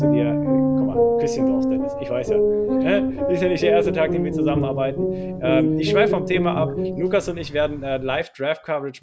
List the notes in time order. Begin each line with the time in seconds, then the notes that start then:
0.00 D4
0.45 C4
0.94 A#3
1.37 C4
1.78 C#4
2.27 G#3
2.68 C4
3.17 C#4
3.60 G#3
3.84 F#3
4.07 F3
4.29 D#3
4.53 C#3
4.96 F#3
5.43 D#3
5.85 G#3
6.08 F#3
6.33 F3
6.55 C#3
6.75 F#3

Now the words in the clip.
du dir, äh, guck mal, Küsschen drauf, Dennis. Ich weiß ja. Ne? Ist ja nicht der erste Tag, den wir zusammenarbeiten. Ähm, ich schweife vom Thema ab. Lukas und ich werden äh, Live-Draft-Coverage